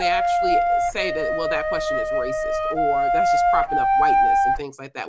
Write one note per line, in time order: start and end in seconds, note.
0.00 0.91 F5
0.95 2.75 D#5
2.75 3.66 F5
3.67 4.57 G5